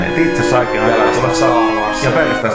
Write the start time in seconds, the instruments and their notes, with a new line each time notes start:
0.00 cello D4, viola F4, violin B4 G#5
0.62 cello D#4, viola F#4, violin C5 A5
0.93 violin B4
1.22 viola E4, cello E4, violin G#5
1.53 violin C#5
1.81 cello C4, viola D#4, violin D#5
2.14 violin F#5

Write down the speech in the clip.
ne itse, saikin Pelkästään tulosta. Star Warsia. Ja pelkästään